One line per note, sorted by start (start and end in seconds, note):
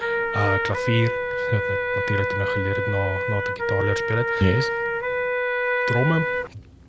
0.00 0.71 A#4
0.73 3.59 B4
3.59 5.02 A#4
5.02 6.44 B4